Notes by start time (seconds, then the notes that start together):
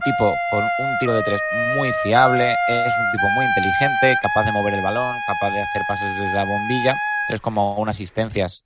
0.00 F5
1.05 D#5
2.14 F5
3.17 G5
4.22 G#5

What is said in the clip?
tipo con un tiro de tres muy fiable, es un tipo muy inteligente, capaz de mover el balón, capaz de hacer pases desde la bombilla, 3,1 asistencias